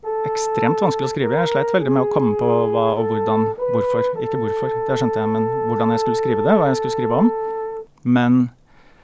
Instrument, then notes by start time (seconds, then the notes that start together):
horn
0.03 A4
1.21 A#4
1.79 G#4
2.95 A4
3.58 B4
4.15 A4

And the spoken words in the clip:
ekstremt vanskelig å skrive. Jeg sleit veldig med å komme på hva og hvordan, hvorfor. Ikke hvorfor, det skjønte jeg, men hvordan jeg skulle skrive det, hva jeg skulle skrive om. Men